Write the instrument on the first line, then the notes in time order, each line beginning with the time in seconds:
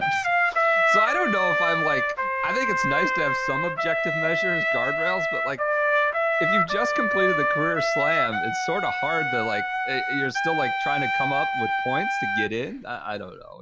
trumpet
0.00 G5
0.24 F5
0.54 E5
1.06 D5
2.17 C5
3.76 E5
5.58 D5
6.13 E5
6.68 D5
7.75 E5
8.31 F#5
10.34 G5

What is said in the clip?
AMs. So I don't know if I'm like. I think it's nice to have some objective measures, guardrails, but like. If you've just completed the career slam, it's sort of hard to like. eh, You're still like trying to come up with points to get in. I, I don't know.